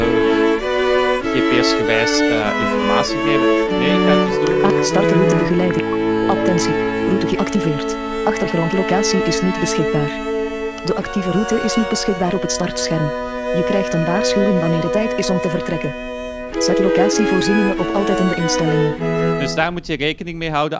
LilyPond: <<
  \new Staff \with { instrumentName = "violin" } { \time 4/4 \tempo 4 = 98 a'4 d''4 e''4 fis''4 | e''8 d''8 cis''4 d''4 b'4~ | b'4 a'2. | e''1~ |
e''2 fis''2 | dis''1~ | dis''2. b'4 | gis''4 fis''2 e''4 | }
  \new Staff \with { instrumentName = "violin" } { \time 4/4 e'4 b'4 a'2 | b'4 a'2. | gis'4 e'2. | a'1~ |
a'2 cis''2 | b'1~ | b'2. gis'4~ | gis'4 cis''4 b'8 a'8 gis'4 | }
  \new Staff \with { instrumentName = "viola" } { \time 4/4 cis'4 fis'4 e'4 d'4 | b4 e'4 d'4 fis'4 | e'8 d'8 cis'2.~ | cis'1~ |
cis'2 fis'2~ | fis'1~ | fis'2. e'4~ | e'2 dis'4 b4 | }
  \new Staff \with { instrumentName = "cello" } { \time 4/4 a4 b4 cis'4 d'4 | gis4 a4 fis4 d4 | e4 a,2. | a1~ |
a2 ais2 | b1~ | b2. e'8 dis'8 | cis'8 b8 a4 b4 e4 | }
>>